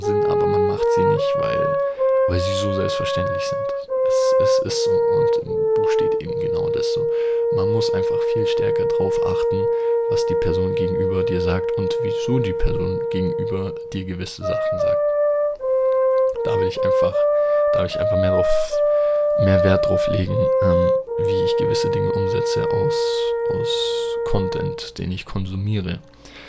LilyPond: \new Staff \with { instrumentName = "horn" } { \time 4/4 \tempo 4 = 77 gis'4 ais'8 cis''4 c''8 cis''4~ | cis''4 c''4 ais'4 a'4 | ais'1~ | ais'1~ |
ais'2~ ais'8 dis''8 d''4 | c''4 ais'8 c''8 d''4 dis''4 | d''2 c''4 ais'4~ | ais'1 | }